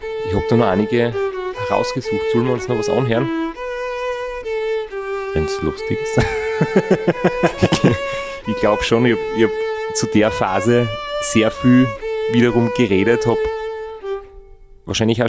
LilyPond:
\new Staff \with { instrumentName = "violin" } { \time 4/4 \tempo 4 = 135 a'2~ a'8 g'8 fis'8 b'8~ | b'8 a'4 gis'16 fis'16 gis'4 e'4 | b'2 a'4 g'4~ | g'4 a'2. |
b'4 cis''2 b'4 | a'2. b'8 cis''8 | d''2 cis''4 a'4 | b'4 a'2~ a'8 g'8 | }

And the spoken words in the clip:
ich habe da noch einige herausgesucht. Sollen wir uns noch was anhören? Wenn es lustig ist. ich glaube schon, ich habe hab zu der Phase sehr viel wiederum geredet, habe wahrscheinlich auch